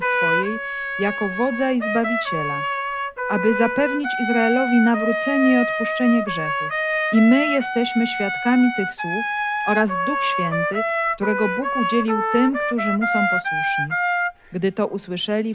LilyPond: \new Staff \with { instrumentName = "trumpet" } { \time 4/4 \tempo 4 = 134 b'4 cis''2. | dis''8 e''8 cis''2 b'4~ | b'4 fis''2 dis''4~ | dis''2 cis''4 dis''4 |
e''4 fis''2. | gis''2 cis''4. d''8 | e''4 b'4 cis''4 a'4 | d''8 e''8 f''4 g''4 f''4 | }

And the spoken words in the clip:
swojej jako wodza i zbawiciela, aby zapewnić Izraelowi nawrócenie i odpuszczenie grzechów. I my jesteśmy świadkami tych słów oraz Duch Święty, którego Bóg udzielił tym, którzy mu są posłuszni. Gdy to usłyszeli,